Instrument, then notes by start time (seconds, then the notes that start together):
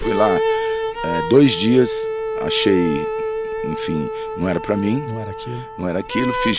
violin
0.02 A4
0.94 A#4
1.40 A4
6.08 B4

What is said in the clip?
fui lá é, dois dias, achei, enfim, não era para mim. Não era aquilo. Não era aquilo. Fiz